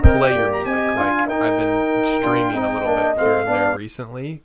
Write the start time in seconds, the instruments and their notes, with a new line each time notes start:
0.00 tuba C4, trombone A#4, horn D#5, trumpet G5
0.21 trombone G4
0.30 tuba A#3, horn D5
0.52 trumpet A#5
0.65 tuba C4, horn D#5, trumpet G#5
0.96 tuba D4, trombone F4, horn F5
1.27 tuba D#4, trombone D#4, horn A#4, trumpet G5
2.22 tuba D4, trombone F4
2.52 tuba C4, trombone D#4, horn D#5
2.84 tuba A#3, trombone D4
3.16 tuba A3, trombone C4, trumpet F5
3.45 tuba B3, trombone D4, horn D5